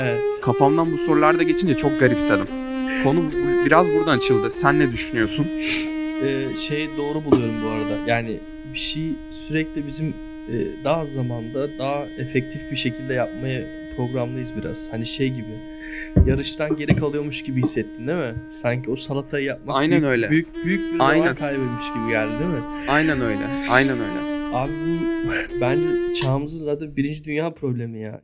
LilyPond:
\new Staff \with { instrumentName = "viola" } { \time 4/4 \tempo 4 = 73 gis'8 g'8 f'4 dis'8 d'8 c'4 | f'8 gis'8 g'8 f'8 dis'2~ | dis'4 d'4 dis'2~ | dis'1~ |
dis'1~ | dis'1~ | dis'4 e'4 d'2 | cis'4 d'4 e'4 f'4 | }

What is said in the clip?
Evet. Kafamdan bu sorular da geçince çok garipsedim. Konu bu- biraz buradan açıldı. Sen ne düşünüyorsun? Ee, şey doğru buluyorum bu arada. Yani bir şey sürekli bizim daha az zamanda daha efektif bir şekilde yapmaya programlıyız biraz. Hani şey gibi. Yarıştan geri kalıyormuş gibi hissettin değil mi? Sanki o salatayı yapmak Aynen büyük, öyle. büyük büyük bir zaman Aynen. kaybıymış gibi geldi değil mi? Aynen öyle. Aynen öyle. Abi bu bence çağımızın zaten birinci dünya problemi ya.